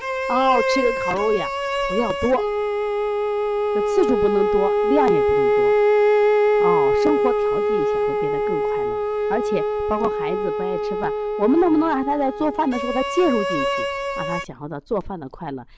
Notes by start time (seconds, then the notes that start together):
0.00 C5
1.17 C#5
2.35 G#4
12.71 C#5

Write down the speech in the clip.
哦，吃个烤肉呀，不要多，这次数不能多，量也不能多，哦，生活调剂一下会变得更快乐。而且包括孩子不爱吃饭，我们能不能让他在做饭的时候他介入进去，让他享受到做饭的快乐？